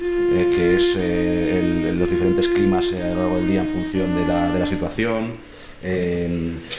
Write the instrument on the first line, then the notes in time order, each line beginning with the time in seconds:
viola
0.00 F4
0.98 D#4
1.97 F4
2.97 D#4
3.93 D4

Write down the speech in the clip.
Eh, que es eh, los diferentes climas a lo largo del día en función de la, de la situación. Eh,